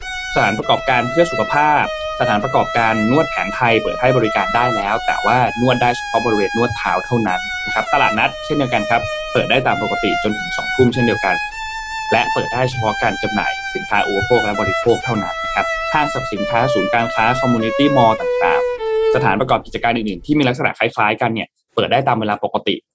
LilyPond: \new Staff \with { instrumentName = "violin" } { \time 4/4 \tempo 4 = 99 fis''4 e''2 dis''4 | e''2 dis''4 e''4 | fis''4 gis''2. | fis''4 e''8 dis''2~ dis''8 |
f''4 fis''4 gis''4 a''4~ | a''4 g''2 fis''4 | e''8 fis''16 g''16 e''2 d''4 | e''4 cis''4 b'4 a'4 | }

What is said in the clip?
สถานประกอบการเพื่อสุขภาพสถานประกอบการนวดแผนไทยเปิดให้บริการได้แล้ว แต่ว่านวดได้เฉพาะบริเวณนวดเท้าเท่านั้นนะครับ ตลาดนัดเช่นเดียวกันครับเปิดได้ตามปกติจนถึงสองทุ่มเช่นเดียวกันและเปิดได้เฉพาะการจำหน่ายสินค้าอุปโภคและบริโภคเท่านั้นนะครับห้างสรรพสินค้าศูนย์การค้าคอมมูนิตี้มอลล์ต่างๆ สถานประกอบกิจการอื่นๆ ที่มีลักษณะคล้ายๆ กันเนี่ย เปิดได้ตามเวลาปกติ